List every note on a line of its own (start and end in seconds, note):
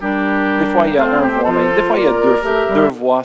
0.00 0.95 G3
0.00 0.95 D4
0.00 0.97 G4
0.00 0.97 A#4
0.95 1.44 A3
0.95 1.44 C4
0.95 1.21 F4
0.95 1.94 C5
1.21 1.44 G4
1.44 1.94 F3
1.44 2.41 F4
1.44 1.92 A4
1.94 2.42 A#3
1.94 2.90 A#4
1.94 2.43 D5
2.41 2.66 A3
2.41 2.89 G4
2.41 2.90 E5
2.68 2.90 G3